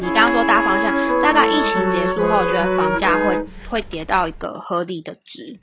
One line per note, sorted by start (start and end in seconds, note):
0.00 0.84 C#3
0.00 1.71 E4
0.00 1.28 G#4
0.00 3.01 C#5
0.84 1.05 C#4
1.06 1.27 B3
1.28 1.49 A3
1.28 2.14 A4
1.49 1.71 G#3
1.71 2.15 F#3
1.71 2.14 F#4
2.15 2.58 F3
2.15 2.57 G#4
2.15 2.80 B4
2.57 2.99 F#3
2.57 2.90 F#4
2.80 3.00 A#4
2.90 3.01 E4
2.99 3.42 G#3
2.99 3.44 D#4
2.99 3.43 G#4
2.99 3.45 B4